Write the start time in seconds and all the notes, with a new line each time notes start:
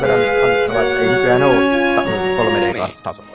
0.00 G#3 G#4 B4 F5
0.68 A#3 F#4 C#5 F#5
1.03 F#3
1.38 C#4 G#5
1.71 F4
2.05 F#3 F#4 A#5
2.42 F4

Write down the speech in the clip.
verran annettavaa, että ei nykyään ole ta- 3D-tasolla.